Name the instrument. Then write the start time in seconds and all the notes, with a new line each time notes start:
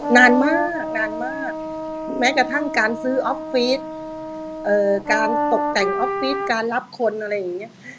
trombone
0.00 D4
0.71 D#4
5.05 D4
5.79 G4